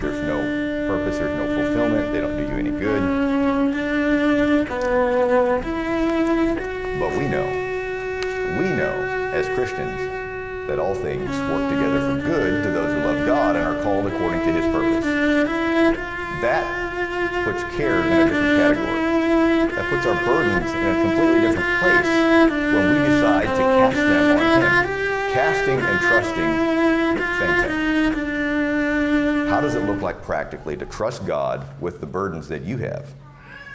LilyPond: \new Staff \with { instrumentName = "cello" } { \time 4/4 \tempo 4 = 64 d'2. cis'4 | d'4 b4 e'4 fis'4~ | fis'1 | cis'4 d'2 e'4 |
d'8 e'8 f'2 e'8 d'8 | e'4 f'4 e'4 f'8 e'8 | d'4 c'8 d'8 e'16 f'16 g'4 f'8 | e'4 f'8 dis'8 d'2 | }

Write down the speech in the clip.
There's no purpose, there's no fulfillment, they don't do you any good. But we know, we know as Christians that all things work together for good to those who love God and are called according to his purpose. That puts cares in a different category. That puts our burdens in a completely different place when we decide to cast them on him. Casting and trusting, same thing. How does it look like practically to trust God with the burdens that you have?